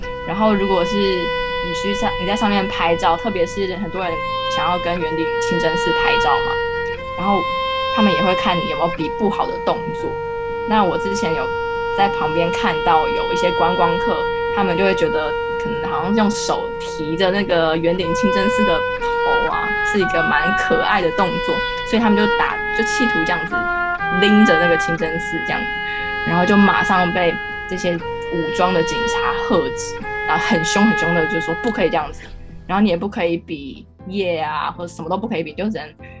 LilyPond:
\new Staff \with { instrumentName = "oboe" } { \time 4/4 \tempo 4 = 60 b'1 | c''4 ais'2 c''4~ | c''4 ais'2.~ | ais'1~ |
ais'2 b'4 ais'8 gis'8 | fis'4 b'4 ais'8 gis'4 f'8 | g'4 gis'2. | ais'2 gis'2 | }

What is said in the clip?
然后如果是你去上你在上面拍照，特别是很多人想要跟圆顶清真寺拍照嘛，然后他们也会看你有没有比不好的动作。那我之前有。在旁边看到有一些观光客，他们就会觉得可能好像用手提着那个圆顶清真寺的头啊，是一个蛮可爱的动作，所以他们就打就企图这样子拎着那个清真寺这样，然后就马上被这些武装的警察喝止，然后很凶很凶的就说不可以这样子，然后你也不可以比耶啊，或者什么都不可以比，就只能